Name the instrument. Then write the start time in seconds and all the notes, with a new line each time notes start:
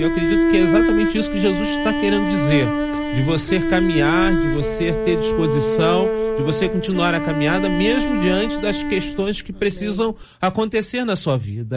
viola
0.00 E4
1.14 D4
3.47 E4
4.59 A3
6.93 D4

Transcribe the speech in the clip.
Eu acredito que é exatamente isso que Jesus está querendo dizer. De você caminhar, de você ter disposição, de você continuar a caminhada, mesmo diante das questões que precisam acontecer na sua vida.